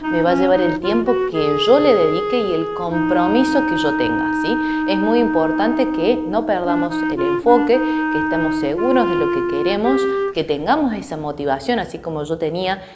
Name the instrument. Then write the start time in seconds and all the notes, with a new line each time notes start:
clarinet
0.00 D#4
0.25 C#4
0.51 D#4
0.81 F4
1.04 F#4
1.31 G#4
2.87 D#4
6.64 D4
6.87 D#4
7.14 F4
7.42 D4
7.69 D#4
8.74 F4
9.81 G4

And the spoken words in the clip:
Me va a llevar el tiempo que yo le dedique y el compromiso que yo tenga, ¿sí? Es muy importante que no perdamos el enfoque, que estemos seguros de lo que queremos, que tengamos esa motivación, así como yo tenía